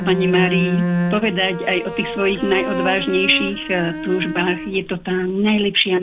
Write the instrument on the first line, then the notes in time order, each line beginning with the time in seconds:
cello
0.00 F3
1.18 A#3
2.36 C4
2.96 C#4
3.51 D#4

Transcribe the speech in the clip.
Pani Márii, povedať aj o tých svojich najodvážnejších e, túžbách. Je to tá najlepšia